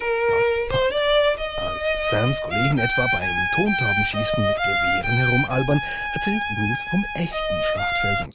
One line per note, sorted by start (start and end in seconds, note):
0.00 0.68 A#4
0.70 0.91 C5
0.91 1.37 D5
1.37 2.50 D#5
2.50 2.73 F5
2.76 3.21 G5
3.21 3.66 G#5
3.66 4.12 G5
4.13 4.57 D#5
4.57 5.03 F5
5.03 5.48 G5
5.50 7.31 G#5
7.31 7.77 D#5
7.77 8.23 F5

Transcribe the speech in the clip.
Das passt. Als Sams Kollegen etwa beim Tontaubenschießen mit Gewehren herumalbern, erzählt Ruth vom echten Schlachtfeld und